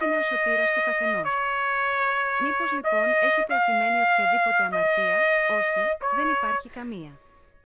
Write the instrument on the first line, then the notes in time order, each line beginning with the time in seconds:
trumpet
0.00 D#5
1.24 C#5
2.84 D#5
3.49 F5
4.71 D#5
6.01 C#5